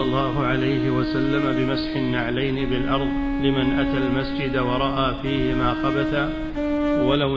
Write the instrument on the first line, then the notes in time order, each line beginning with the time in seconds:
viola
0.00 D#4
2.54 C#4
5.23 D#4
6.54 D4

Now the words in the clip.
الله عليه وسلم بمسح النعلين بالأرض لمن أتى المسجد ورأى فيهما خبثا ولو